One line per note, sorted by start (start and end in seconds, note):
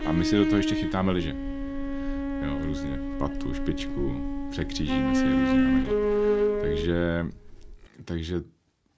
0.00 0.93 D#4
0.93 4.86 C#4
4.86 5.84 C4
5.86 6.85 G#3